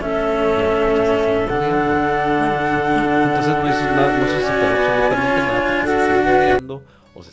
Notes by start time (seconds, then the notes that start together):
0.00 A3 C#4 A4 E5
1.47 D3 D4 F#5
3.66 D4 F#4
4.25 B4
4.41 C#4 D5 G#5
4.76 B3
5.12 C#4 F4 C#5
5.49 D4
5.83 F#4 A4 F#5
6.24 B4